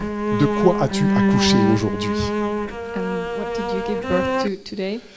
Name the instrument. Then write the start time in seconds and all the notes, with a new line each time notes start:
cello
0.00 G#3
0.90 G3
1.79 G#3
2.69 A#3
4.03 C4